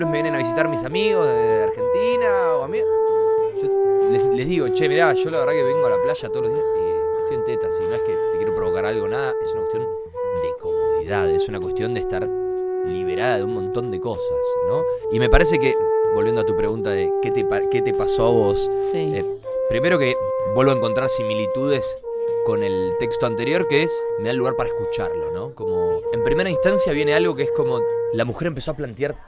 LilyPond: \new Staff \with { instrumentName = "horn" } { \time 4/4 \tempo 4 = 68 e'4 a'4 b'4 a'4 | g'4 fis'4 b'4 a'4~ | a'2.~ a'8 b'8 | a'8 g'8 fis'2. |
b'4 a'2 g'4~ | g'2 c''2~ | c''4 ais'2.~ | ais'4 a'8 ais'8 c''8 a'8 ais'4 | }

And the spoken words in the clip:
vez me vienen a visitar mis amigos de Argentina o a mí, yo les, les digo, che, mirá, yo la verdad que vengo a la playa todos los días y estoy en tetas y no es que te quiero provocar algo, nada, es una cuestión de comodidad, es una cuestión de estar liberada de un montón de cosas, ¿no? Y me parece que, volviendo a tu pregunta de qué te, qué te pasó a vos, Sí. eh, primero que vuelvo a encontrar similitudes con el texto anterior que es, me da el lugar para escucharlo, ¿no? Como, en primera instancia viene algo que es como, la mujer empezó a plantear